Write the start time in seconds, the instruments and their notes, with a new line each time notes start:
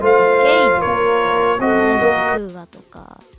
0.00 tuba A3, trombone F4, horn C5, trumpet F5
0.79 horn A#4, trumpet C#5
0.85 tuba A#3
1.59 tuba C4, trombone F#4, horn A4, trumpet D#5
1.99 tuba A#3, horn A#4